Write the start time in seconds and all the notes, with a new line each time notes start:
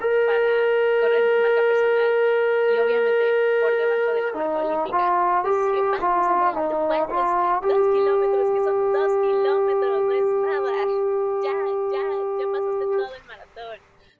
0.00 A#4
4.34 D#4
4.91 F4
5.44 G4
6.00 F4
6.54 D#4
7.10 F4
7.62 G4